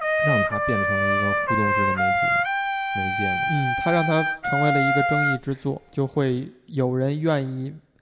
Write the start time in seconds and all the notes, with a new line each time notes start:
0.00 D#5
0.51 D5
1.47 C5
1.96 F5
2.44 G5
4.42 F5